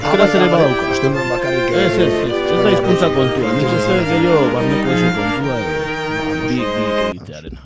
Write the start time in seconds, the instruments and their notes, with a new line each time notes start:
0.00 cello D4, viola A4, violin D5 F5
0.57 cello E4, viola G4, violin G5
0.87 violin C5
1.12 cello F4, viola F4, violin A5
1.43 violin G5
1.71 cello A3, violin F5
1.98 violin D#5
2.27 cello B3, violin G4 D5
2.84 cello C4, viola D#4, violin D#5
3.14 cello A#3
3.40 cello G#3, violin C5 F5
3.98 cello A#3, viola D4, violin A#4
4.30 cello G#3
4.55 cello G3, viola D#4, violin D#5
4.85 cello F3, violin G#4 F5
5.13 cello A#3, viola D4, violin A#4
5.40 cello D#3, viola D#4, violin G5
6.56 cello G#3, violin C5 D#5